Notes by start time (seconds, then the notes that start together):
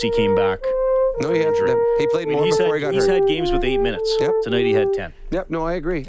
0.00 A#4
0.61 C5
1.13 A#4
2.23 A4
2.81 G4
3.36 F4
3.64 G4
3.93 A4
4.47 G4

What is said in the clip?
he came back. No, he had them. He played I mean, more before had, he got he's hurt. He's had games with eight minutes. Yep. Tonight he had ten. Yep, no, I agree.